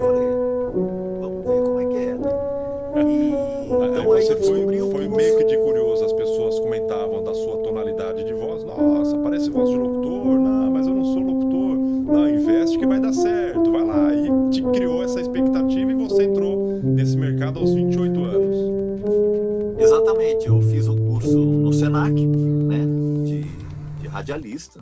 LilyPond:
\new Staff \with { instrumentName = "tuba" } { \time 4/4 \tempo 4 = 82 b4 fis4 b4 cis'4 | d'8 cis'8 b8 a8 g4 a4~ | a1 | d'4 b4 c'2~ |
c'8 d'8 e'8 c'8 f'8 e'8 d'8 c'8 | b4 c'4 g4 c4 | f4 g4 gis4 a4 | a,4 d2. | }